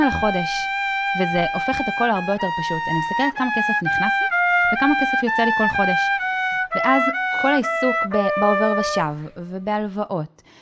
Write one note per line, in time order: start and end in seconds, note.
0.00 2.14 G5
2.14 2.38 G#5
2.38 3.34 A#5
3.35 3.82 G#5
3.84 4.31 G5
4.31 4.75 F5
4.75 5.23 G5
5.26 5.73 A5
5.73 6.19 G5
6.19 6.66 F#5
6.70 7.13 E5
7.13 7.60 F#5
7.62 8.10 E5
8.11 9.07 D5